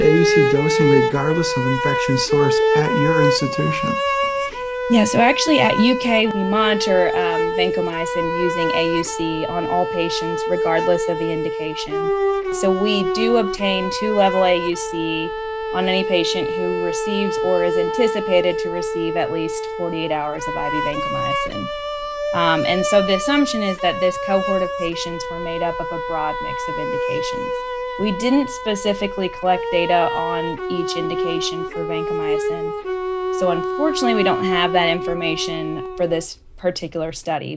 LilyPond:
\new Staff \with { instrumentName = "violin" } { \time 4/4 \tempo 4 = 53 gis'8 a'8 b'4 a'8 b'8 cis''4 | b'4. a'4. b'4 | a'2~ a'8 g'8 fis'4 | b'4 a'2.~ |
a'2 b'8 cis''8 d''4~ | d''4 cis''4 b'2~ | b'2 ais'4 fis'4 | gis'4 fis'2. | }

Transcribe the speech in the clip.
AUC dosing regardless of infection source at your institution? Yeah, so actually at UK, we monitor um, vancomycin using AUC on all patients, regardless of the indication. So we do obtain two level AUC on any patient who receives or is anticipated to receive at least 48 hours of IV vancomycin. Um, and so the assumption is that this cohort of patients were made up of a broad mix of indications. We didn't specifically collect data on each indication for vancomycin, so, unfortunately, we don't have that information for this particular study,